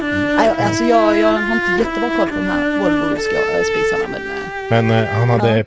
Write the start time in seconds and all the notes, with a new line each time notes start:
0.00 D4
0.47 E4
1.35 F4
1.84 E4
2.29 D4
3.16 A4
4.04 G4